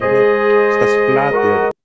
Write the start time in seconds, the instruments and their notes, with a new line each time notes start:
0.00 tuba G#3, trombone G#4, horn C5, trumpet D#5
1.30 trombone F#4, horn A#4